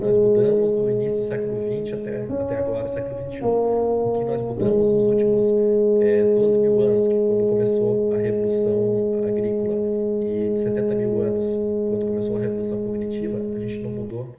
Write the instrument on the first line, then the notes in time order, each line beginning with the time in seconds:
tuba
0.00 G#3
2.29 C#4
3.41 A#3
4.59 G#3